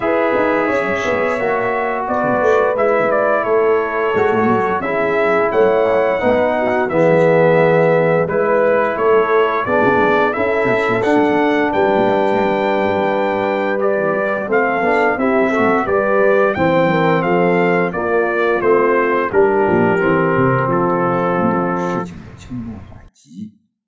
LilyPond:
<<
  \new Staff \with { instrumentName = "trumpet" } { \time 4/4 \tempo 4 = 87 e''2. d''4 | e''8 d''8 cis''2 e''4 | fis''2 e''2 | b'4 cis''4 d''4 e''4 |
fis''4 g''2. | d''4 f''4 e''4 d''4 | g''4 f''4 d''4 c''4 | ais'2 a'2 | }
  \new Staff \with { instrumentName = "horn" } { \time 4/4 b'4 cis''2 b'4~ | b'4 a'2 gis'4 | cis''4 b'8 fis'8 gis'2 | b'4 a'4 gis'4 a'4~ |
a'4 b'2.~ | b'4 a'4 g'8 a'8 b'4 | c''8 ais'8 a'4 f'2 | g'2 f'2 | }
  \new Staff \with { instrumentName = "trombone" } { \time 4/4 gis'2 fis'2 | e'2 fis'4 e'4~ | e'4 dis'4 b2 | e'2 d'4 e'4 |
d'1 | g'4 c'8 d'8 e'8 fis'8 g'4 | c'2 ais4 c'4 | d'4 c'2. | }
  \new Staff \with { instrumentName = "tuba" } { \time 4/4 e'8 dis'8 cis'8 b8 ais4 b8 a8 | gis4 a4 gis8 fis8 cis'4 | a4 b4 e2 | gis4 a4 b4 cis'4 |
d'4 g2.~ | g4 a8 b8 c'4 g4 | e4 f4 ais4 a4 | g8 f8 e8 c8 f2 | }
>>